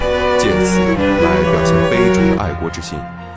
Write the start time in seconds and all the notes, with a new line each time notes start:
0.00 B3 F#4 B4 D5
0.47 F#3 A#4
0.73 C#5
0.86 E4
0.95 G3 D4 B4
1.20 F#3 E4
1.33 F#4
1.42 E3 G4 C#5
1.91 F#3 F#4 A#4
2.17 E4